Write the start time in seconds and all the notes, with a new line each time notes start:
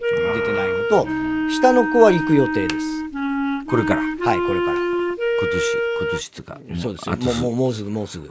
0.00 A#4
1.03 D#4
3.10 C#4
3.65 D#4
4.17 F4
5.17 A#4